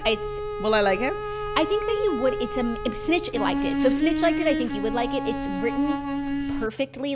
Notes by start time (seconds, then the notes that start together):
0.00 G#4
3.33 C#4
4.00 D#4
4.68 C#4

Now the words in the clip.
It's Will I like it? I think that you would. It's a Snitch liked it. So if Snitch liked it, I think you would like it. It's written perfectly.